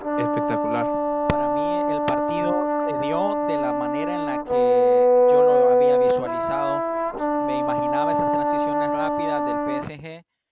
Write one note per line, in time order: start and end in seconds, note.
0.00 4.45 D4
4.45 6.24 B3
6.24 7.14 E4
7.17 9.85 D4